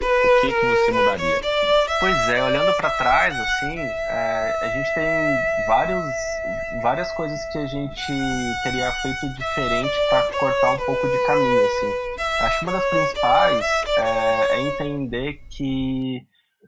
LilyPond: \new Staff \with { instrumentName = "violin" } { \time 4/4 \tempo 4 = 128 b'4 ais'4 b'8 cis''8 d''4 | e''4 d''4 e''4 fis''4 | e''1~ | e''1~ |
e''4 fis''2. | e''4 d''4 cis''4 b'4~ | b'2 e''4 cis''4 | d''4 e''8 d''8 cis''2 | }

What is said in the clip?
o que que você mudaria? Pois é, olhando para trás, assim, é, a gente tem vários, várias coisas que a gente teria feito diferente para cortar um pouco de caminho, assim. Acho que uma das principais é, é entender que